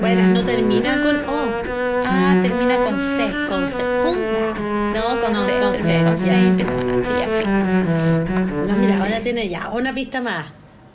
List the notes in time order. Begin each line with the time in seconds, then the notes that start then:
0.00 F#3
0.42 B2
0.83 D4
1.23 A#3
1.66 B3
2.09 F#3
2.48 B3
2.89 C#4
3.31 D4
3.51 C#4
3.71 B3
4.14 A3
4.56 G#3
4.96 A#3
5.35 B3
5.82 E3
6.18 F#3
6.64 B2
7.04 B3
7.25 A3
7.44 G3
7.64 F#3
7.85 E3
8.28 F#3
8.49 D3
8.68 G3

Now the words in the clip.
Bueno, no termina con O, Ah, termina con C. con C. Punta. No, con No, C. con termina C, con C ya. y empieza con H, ya fin. No, mira, ahora tiene ya una pista más.